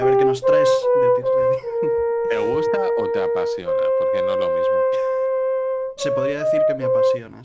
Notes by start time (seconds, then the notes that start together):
0.00 G4
0.42 C5
0.81 B4
1.22 C5
1.63 A#4
3.64 C5
5.97 C#5
6.38 D#5
6.80 C5